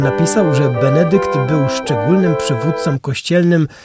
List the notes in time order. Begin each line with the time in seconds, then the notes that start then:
0.00 G3 D4 B4 G5
0.36 A3 C5
0.73 B3 G4 D5
1.10 G3 F4 B4
1.46 C4 E4 C5
1.85 A#3 D4 D5
2.18 A3
2.24 E4 C5
2.58 B4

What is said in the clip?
napisał, że Benedykt był szczególnym przywódcą kościelnym